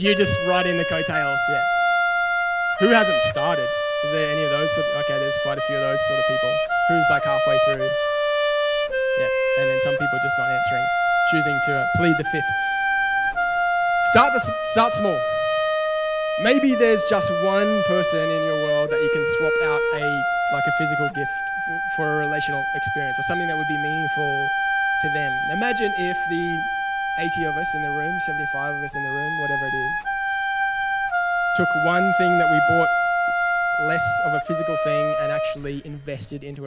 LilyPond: \new Staff \with { instrumentName = "clarinet" } { \time 4/4 \tempo 4 = 54 cis''4 f''4. dis''8 d''4~ | d''4 dis''4 f''8 dis''8 d''4 | c''4 f''2 g''4 | f''4 dis''2 d''4~ |
d''4 ais'4 f''4 g''4~ | g''1~ | g''2 gis''4 g''4 | f''2. dis''4 | }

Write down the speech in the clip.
you just ride in the coattails. Yeah. Who hasn't started? Is there any of those? Sort of, okay, there's quite a few of those sort of people. Who's like halfway through? Yeah. And then some people just not answering, choosing to uh, plead the fifth. Start, the, start small. Maybe there's just one person in your world that you can swap out a like a physical gift for, for a relational experience or something that would be meaningful to them. Imagine if the 80 of us in the room, 75 of us in the room, whatever it is, took one thing that we bought less of a physical thing and actually invested into